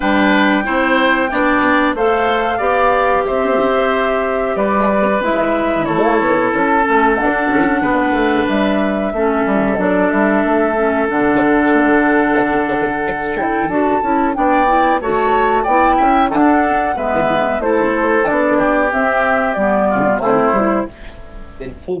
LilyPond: <<
  \new Staff \with { instrumentName = "flute" } { \time 4/4 \tempo 4 = 92 g''2. f''4~ | f''4 e''2 d''4 | e''4 cis''4 a''4 fis''4~ | fis''4 e''2 d''8 e''8~ |
e''4 fis''2.~ | fis''8 g''8 a''4 g''4 a''4 | g''4 fis''4 e''4 c''4 | d''4 e''4 d''4 c''4 | }
  \new Staff \with { instrumentName = "oboe" } { \time 4/4 b'4 c''4 d''4 c''4 | d''4 c''2 b'4~ | b'4 a'2. | b'2 a'2~ |
a'1~ | a'2 d''4 cis''4 | d''8 e''8 a'4 b'4 a'4~ | a'8 g'2 f'8 e'4 | }
  \new Staff \with { instrumentName = "clarinet" } { \time 4/4 d'4 e'4 d'4 a'4 | g'1 | e'2~ e'8 cis'8 d'4~ | d'2 cis'4 d'4~ |
d'8 cis'8 d'2.~ | d'8 e'8 fis'8 e'8 d'8 e'8 fis'4 | e'4 d'4 b4 e'4 | d'4 c'4 b4 c'8 e'8 | }
  \new Staff \with { instrumentName = "bassoon" } { \time 4/4 g4 c'4 b4 a4 | b4 c'2 g4 | gis4 a8 b8 cis'8 a8 d'8 cis'8 | b8 a8 g4 a8 g8 fis8 g8 |
a4 d2.~ | d4 d'8 cis'8 b4 a4 | b8 cis'8 d'4 gis4 a4 | b4 c'4 g4 a8 g8 | }
>>